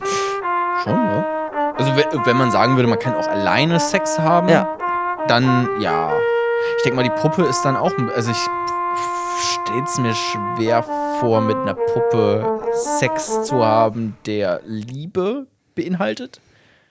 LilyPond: \new Staff \with { instrumentName = "trombone" } { \time 4/4 \tempo 4 = 138 g'4 f'4 dis'4. d'8 | dis'4 f'4. ais8 dis'4~ | dis'8 d'8 dis'2 f'4 | dis'8 f'8 g'8 gis'8 ais'2 |
dis'4 f'4 g'4 f'4~ | f'1~ | f'8 dis'8 d'4 c'4 ais4~ | ais8 a8 ais8 d'8 dis'8 a8 d'4 | }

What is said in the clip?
Schon, oder? Also, we- wenn man sagen würde, man kann auch alleine Sex haben, Ja. dann ja. Ich denke mal, die Puppe ist dann auch, also ich stelle es mir schwer vor, mit einer Puppe Sex zu haben, der Liebe beinhaltet.